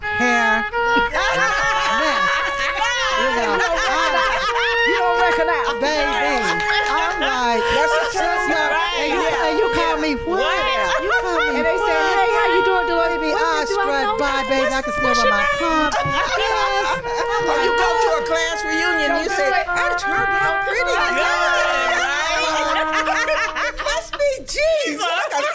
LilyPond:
\new Staff \with { instrumentName = "oboe" } { \time 4/4 \tempo 4 = 81 gis'4 ais'8 c''8 cis''2 | c''8 ais'8 c''4 ais'2 | gis'2 ais'4 gis'4 | ais'2 c''4 ais'4~ |
ais'2. c''4 | d''4 dis''8 cis''8 c''4 ais'4~ | ais'4 gis'4 g'8 f'8 g'4 | f'2 dis'2 | }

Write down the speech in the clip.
hair. They're a mess. You know, I- You don't recognize. baby. I'm like, That's the sister, truth, and you, Yeah. and you call me what? What? You call me And they what? say, "Hey, how you doing, Dolores?" Baby, What I did- I know strut by, you? baby. I can still wear my name? pump. yes. I'm Or like, you go to a class reunion and you say, it. I turned out pretty Good, good. right? Must be Jesus.